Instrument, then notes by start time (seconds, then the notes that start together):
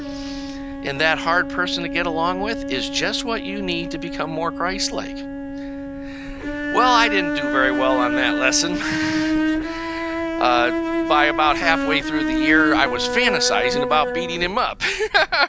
cello
0.00 C#4
6.43 D4
8.80 D#4
9.62 E4
11.60 C#4
12.01 D#4
12.81 B3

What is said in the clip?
and that hard person to get along with is just what you need to become more Christ like. Well, I didn't do very well on that lesson. uh, by about halfway through the year, I was fantasizing about beating him up.